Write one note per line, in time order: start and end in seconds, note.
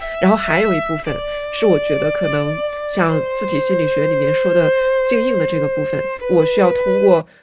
0.00 1.03 E5
1.05 3.08 D5
3.08 6.19 C5
6.20 7.21 B4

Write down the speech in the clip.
然后还有一部分是我觉得可能像自体心理学里面说的静应的这个部分，我需要通过。